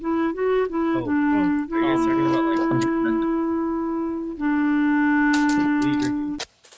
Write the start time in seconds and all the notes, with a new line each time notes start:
0.00 E4
0.33 F#4
0.69 E4
1.02 D4
1.67 E4
4.37 D4